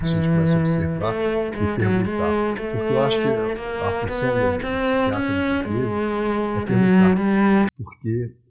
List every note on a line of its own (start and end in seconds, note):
0.01 1.01 E3
1.01 1.52 A3
1.54 1.79 G#3
1.80 2.05 F#3
2.05 2.56 G#3
2.57 3.56 A3
3.56 4.07 A#3
4.08 4.59 B3
4.62 5.13 C4
5.13 5.64 C#4
5.64 6.67 G#3
6.67 7.16 F#3
7.16 7.68 G3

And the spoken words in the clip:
que a gente começa a observar e perguntar. Porque eu acho que a função do psiquiatra, muitas vezes, é perguntar. Porque